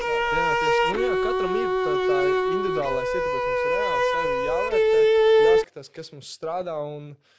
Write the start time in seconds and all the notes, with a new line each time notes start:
0.00 A#4
0.95 F#4
2.84 B4
4.70 A4